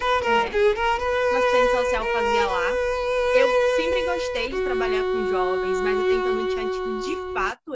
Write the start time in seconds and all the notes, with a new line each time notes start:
0.00 B4
0.21 A#4
0.52 G#4
0.75 A#4
0.99 B4
2.01 A#4
2.48 B4
4.51 F#4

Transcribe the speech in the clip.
é. né? Uma assistente social fazia lá eu sempre gostei de trabalhar com jovens, mas até então não tinha tido de fato